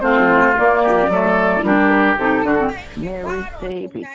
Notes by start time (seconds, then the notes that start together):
0.00 A3 C4 F4 C5
0.56 A#3 D5
0.82 G4
1.08 F#3 A3 A4
1.62 G3 D4 G4 A#4
2.17 C3 D#4 A4
2.43 D3 D4 F#4
2.58 C4